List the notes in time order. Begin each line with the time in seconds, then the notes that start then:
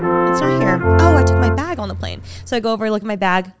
0.00 F3 C4 F4 A4
0.41 C3 E4 G4
0.59 A4
0.79 F2 A3 C4 F4